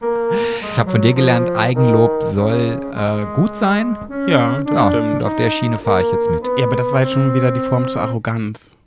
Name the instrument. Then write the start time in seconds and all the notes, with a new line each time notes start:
bassoon
0.01 A#3
0.61 G#3
0.85 F#3
1.14 F3
1.73 D#3
2.35 C#3
2.94 G#3
4.08 C#4
4.64 D4
5.22 D#4
5.84 A#3
6.41 B3
7.02 C4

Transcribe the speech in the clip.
Ich habe von dir gelernt, Eigenlob soll äh, gut sein. Ja, das ja, stimmt. und auf der Schiene fahre ich jetzt mit. Ja, aber das war jetzt schon wieder die Form zur Arroganz.